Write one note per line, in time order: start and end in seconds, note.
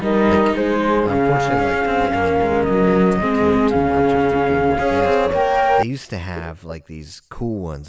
0.00 0.53 G3
0.00 1.07 D#4
0.00 0.54 A#4
0.00 0.55 D#5
0.54 1.06 G#3
0.54 2.14 G#4
0.54 1.08 C5
1.06 1.58 C#3
1.06 3.20 C#4
1.06 2.63 F5
1.58 1.85 C#4
1.85 2.12 C4
2.14 2.40 A#3
2.14 3.20 A#4
2.41 2.67 G#3
2.63 3.21 F#3
2.63 3.69 D#5
3.20 3.73 G#3
3.20 3.72 C4
3.20 4.79 G#4
3.69 4.78 C#3
3.69 4.78 C#4
3.69 5.29 F5
4.78 5.04 C#4
4.78 5.31 G#4
4.78 5.83 C#5
5.04 5.30 C4
5.32 5.83 A#3
5.32 5.83 A#4
5.32 5.83 G5